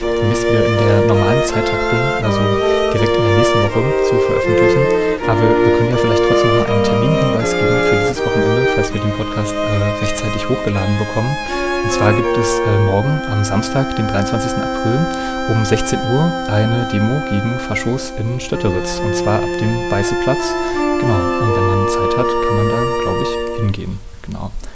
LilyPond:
<<
  \new Staff \with { instrumentName = "violin" } { \time 4/4 \tempo 4 = 81 d''4. dis''8 f''4 dis''4 | d''4 c''2 ais'4 | d''4 dis''4 f''4 g''4 | dis''2~ dis''8 gis''4.~ |
gis''8 g''2.~ g''8~ | g''1~ | g''4 a''2.~ | a''2 ais''2 | }
  \new Staff \with { instrumentName = "viola" } { \time 4/4 ais'2 c''4 ais'4~ | ais'2 a'4 f'4 | ais'2 gis'4 g'4 | c''2.~ c''8 cis''8~ |
cis''4. c''2~ c''8~ | c''1~ | c''1 | d''1 | }
  \new Staff \with { instrumentName = "viola" } { \time 4/4 f'2. g'4 | f'4 g'4 f'8 dis'8 d'4 | f'4 ais8 c'8 d'4 dis'4~ | dis'2.~ dis'8 f'8~ |
f'4. e'2~ e'8~ | e'1~ | e'4 f'2.~ | f'1 | }
  \new Staff \with { instrumentName = "bassoon" } { \time 4/4 ais,4 ais4 a4 g8 a8 | ais4 dis4 f4 ais,4 | ais8 gis8 g4 f4 dis4 | gis2.~ gis8 cis'8 |
c'8 ais4 c'2~ c'8~ | c'1~ | c'4 f2 f'8 e'8 | d'8 c'8 ais2. | }
>>